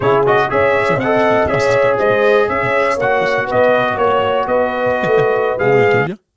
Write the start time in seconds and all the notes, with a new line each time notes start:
0.00 C#3 E4 G#4 C#5
0.26 F#4 D#5
0.49 C#4 G#4 C#5 E5
0.95 C4 F#5
1.02 A4 D#5
1.47 C#4 G#4 C#5 E5
1.97 G#3 C5 D#5
2.48 C#4 C#5 E5
2.97 A#3 F#4 F#5
3.45 B3 B4 D#5
3.96 A#3 C#5
4.47 B3 B4 D#5
5.06 A3
5.58 G#3 G#4 F5